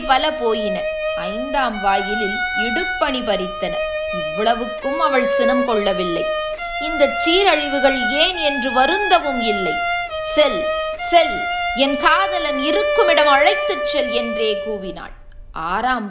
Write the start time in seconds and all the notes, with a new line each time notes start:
0.00 D#5
1.72 F#5
3.04 D#5
4.81 C#5
5.68 D#5
6.57 F5
7.47 F#5
8.33 G#5
9.22 F5
10.09 D#5
10.98 F5
11.85 D5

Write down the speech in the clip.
பல போயின. ஐந்தாம் வாயிலில் இடுப்பணி பறித்தனர். இவ்வளவுக்கும் அவள் சினம் கொள்ளவில்லை. இந்த சீரழிவுகள் ஏன் என்று வருந்தவும் இல்லை. செல் செல் என் காதலன் இருக்குமிடம் அழைத்துச் செல் என்றே கூவினாள். ஆறாம்